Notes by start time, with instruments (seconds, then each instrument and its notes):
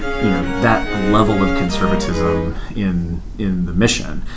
0.00 cello C#4, viola C#4, violin G#4 F5
0.22 cello B3
0.42 cello A#3, violin A#4 F#5
0.85 cello C4, viola D#4, violin G#4
1.25 cello C#4, viola C#4, violin F5
1.68 cello G3, viola A#3, violin A#4 D#5
2.01 violin C#5
2.08 cello G#3, viola D#4, violin G#4 B4